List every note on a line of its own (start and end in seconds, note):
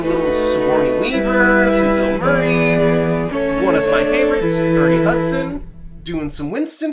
0.00 1.09 A3
0.00 1.11 D#4
0.00 1.12 F#4
0.00 1.10 B4
1.10 2.18 G3
1.10 2.21 E4
1.10 2.21 B4
1.10 2.19 E5
2.18 3.27 E3
2.18 3.29 B3
2.18 3.30 G#4
2.18 3.32 D5
3.29 4.40 A3
3.29 3.84 C#4
3.29 5.50 A4
3.29 4.41 C#5
3.85 4.40 D4
4.40 5.50 E3
4.40 5.50 E4
4.40 5.50 B4